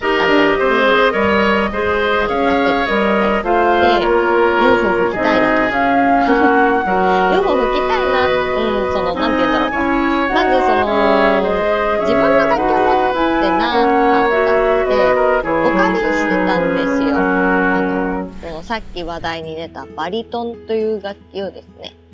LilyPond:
<<
  \new Staff \with { instrumentName = "flute" } { \time 4/4 \tempo 4 = 105 dis''1 | f''4 dis''4 f''4 cis''4~ | cis''4 dis''4 f''4 fis''4~ | fis''4 dis''2. |
gis''2 fis''4 e''4 | dis''4 e''4 fis''4 gis''4 | fis''4 e''4 dis''4 cis''4 | b'2 ais'2 | }
  \new Staff \with { instrumentName = "oboe" } { \time 4/4 ais'4 c''4 cis''4 c''4 | cis''2 c''4 ais'4~ | ais'4 gis'2 fis'4 | ais'4 b'2. |
dis''4 cis''4. c''8 cis''4 | c''4 cis''4 b'2 | cis''2 b'8 ais'8 gis'4~ | gis'2 fis'2 | }
  \new Staff \with { instrumentName = "clarinet" } { \time 4/4 g'4. gis'8 ais'4 gis'4~ | gis'4 ais'4 f'2~ | f'4 dis'4 cis'2 | fis'1 |
dis'4 e'4 fis'4 gis'4~ | gis'2 fis'4 e'4 | cis'4 fis'2 e'4 | dis'4 cis'2. | }
  \new Staff \with { instrumentName = "bassoon" } { \time 4/4 dis'8 d'8 c'4 g4 gis4 | cis'4 g4 a4 ais4~ | ais4 c'4 cis'4 ais4 | fis4 b2. |
c'4 cis'4 dis'4 cis'4 | gis4 cis'4 dis'4 e'4 | ais2 b4 e8 fis8 | gis8 fis8 f8 cis8 fis2 | }
>>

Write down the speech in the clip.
団体に、えー、入らせていただいて、UFO 吹きたいなと。UFO 吹きたいな、うん、その、なんて言うんだろうな。まず、その、自分の楽器を持ってなかったんで、お借りしてたんですよ。あの、そのさっき話題に出たバリトンという楽器をですね、